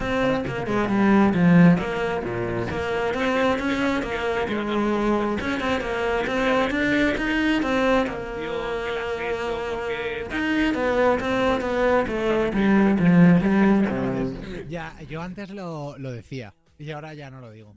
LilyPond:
\new Staff \with { instrumentName = "cello" } { \time 4/4 \tempo 4 = 134 c'4 ais8 gis8 g4 f4 | ais4 ais,4 ais4 c'4 | cis'4 ais4 gis2 | cis'8 c'8 ais4 c'4 d'4 |
dis'4 c'4 ais2~ | ais2. dis'4 | b4 c'4 b4 a4 | g4 f4 g4 c4 | }